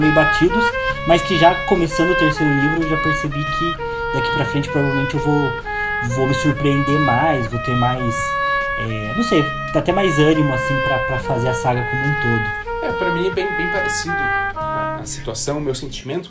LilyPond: \new Staff \with { instrumentName = "oboe" } { \time 4/4 \tempo 4 = 128 gis'4 ais'8 c''8 cis''2 | c''4 gis'4 cis''4 dis''4 | ais'2 b'4 ais'4 | gis'4 c''4 cis''2 |
dis''4 cis''2 dis''4~ | dis''4 cis''4 c''2 | ais'4 gis'2 ais'4~ | ais'8 gis'4. g'4 dis'4 | }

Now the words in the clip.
meio batidos, mas que já começando o terceiro livro eu já percebi que daqui para frente provavelmente eu vou, vou me surpreender mais, vou ter mais. É, não sei, dá até mais ânimo assim para fazer a saga como um todo. É, para mim é bem, bem parecido a, a situação, o meu sentimento